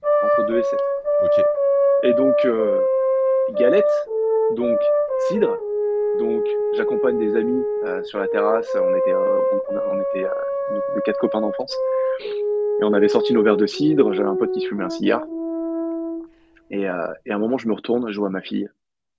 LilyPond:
\new Staff \with { instrumentName = "horn" } { \time 4/4 \tempo 4 = 118 d''4 cis''4 d''4 cis''4 | d''4 c''2 d''4 | a'4 d''4 c''8 ais'8 gis'4~ | gis'1 |
ais'4 c''2 cis''4~ | cis''2. c''4 | gis'2. fis'4~ | fis'4 e'8 dis'8 e'2 | }